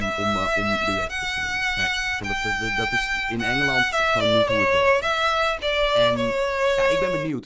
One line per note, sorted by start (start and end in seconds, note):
0.00 1.09 E5
1.09 2.21 F#5
2.23 3.35 G5
3.39 3.92 F#5
3.92 4.20 E5
4.20 4.47 D5
4.47 5.01 C#5
5.01 5.57 E5
5.62 6.16 D5
6.16 7.28 C#5